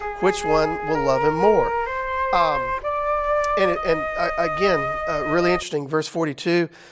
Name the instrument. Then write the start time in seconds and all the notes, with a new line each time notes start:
flute
0.00 G#4
0.94 A#4
1.86 C5
2.83 D5
3.75 D#5